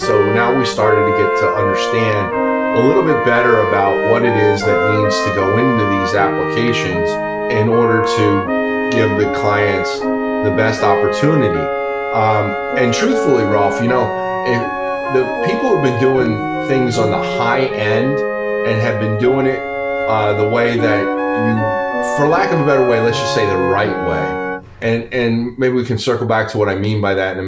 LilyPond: <<
  \new Staff \with { instrumentName = "trumpet" } { \time 4/4 \tempo 4 = 78 d''4 f''4 d''4 c''4 | d''4 dis''8 g''8 f''8 dis''8 d''4 | dis''2 cis''4 dis''4 | f''4 dis''2 f''4~ |
f''4 fis''4 ais''4 gis''4~ | gis''4 fis''4 f''4 dis''4~ | dis''4 f''2 fis''8 gis''8 | a''4 gis''2 fis''4 | }
  \new Staff \with { instrumentName = "horn" } { \time 4/4 ais'4 c''4. ais'4 a'8 | ais'2 c''4 ais'4~ | ais'4 gis'4 ais'4 gis'4~ | gis'2 c''4 cis''4~ |
cis''1~ | cis''4. c''8 cis''4 c''4~ | c''4 cis''2 b'4 | cis''8 d''8 b'8 d''8 cis''8 b'8 ais'4 | }
  \new Staff \with { instrumentName = "trombone" } { \time 4/4 g'4 f'2 dis'4 | f'4 dis'8 d'8 c'4 f'4 | g'4 dis'4 f'4 dis'4 | cis'4 dis'4 gis'2~ |
gis'4 cis'4 fis'4. f'16 dis'16 | f'4 fis'4 gis'2~ | gis'2. fis'4~ | fis'2 f'4 cis'4 | }
  \new Staff \with { instrumentName = "tuba" } { \time 4/4 g4 a4 ais4 c'4 | ais8 a8 g4 a4 ais4 | dis4 gis4 ais4 c'4 | cis'4 c'4 gis4 cis'4~ |
cis'8 b8 a8 gis8 fis4 cis'4 | ais4 dis4 f8 fis8 gis4~ | gis4 cis'2 d'4 | cis'8 b8 cis'4 cis4 fis4 | }
>>